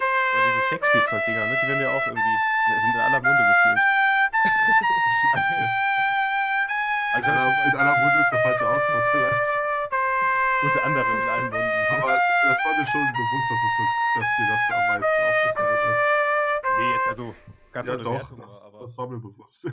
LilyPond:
\new Staff \with { instrumentName = "trumpet" } { \time 4/4 \tempo 4 = 112 c''4. d''8 e''2 | a''2 f''4 g''4 | a''4 ais''4 g''2~ | g''8 gis''4 g''4 f''4 dis''8 |
d''2~ d''8 c''4.~ | c''4. dis''4 f''4 g''8 | gis''8 ais''2 gis''4 f''8 | dis''4 d''2 c''4 | }